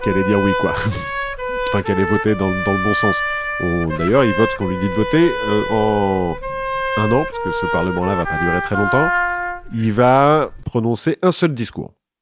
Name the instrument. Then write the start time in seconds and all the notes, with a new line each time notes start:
oboe
0.00 B4
0.90 C#5
1.37 B4
1.84 A4
2.26 D5
3.88 C5
3.98 E5
4.13 C5
4.59 B4
6.41 C5
7.32 A#4
8.01 A4
8.24 G4
8.72 F4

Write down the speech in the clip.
qui allait dire oui, quoi. enfin, qui allait voter dans, le- dans le bon sens. D'ailleurs, il vote ce qu'on lui dit de voter euh, en un an, parce que ce parlement-là va pas durer très longtemps. Il va prononcer un seul discours,